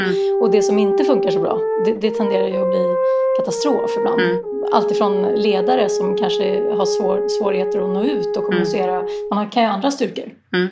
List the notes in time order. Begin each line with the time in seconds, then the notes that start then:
0.00 G4
1.47 A4
2.02 A#4
2.50 C5
3.46 A#4
4.43 G#4